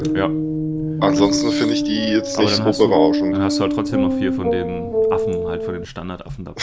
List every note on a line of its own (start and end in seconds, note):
0.00 0.98 D#3
0.98 1.94 D4
1.94 2.92 C#4
2.92 3.90 D4
3.91 4.40 C4
4.42 4.90 A#3
4.90 5.85 A3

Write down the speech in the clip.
Ja. Ansonsten finde ich die jetzt nicht so berauschend. Dann hast du halt trotzdem noch vier von den Affen, halt von den Standardaffen dabei.